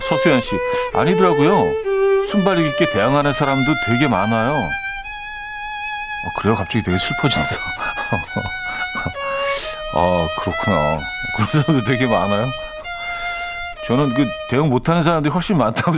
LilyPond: \new Staff \with { instrumentName = "violin" } { \time 4/4 \tempo 4 = 131 c''4 b'4 a'2 | g'4 d''2 dis''8 f''8~ | f''4 g''2 gis''4~ | gis''2. f''4~ |
f''8 fis''8 gis''4 fis''2 | cis''4 dis''2 e''4 | fis''4 dis''2. | f''2 dis''2 | }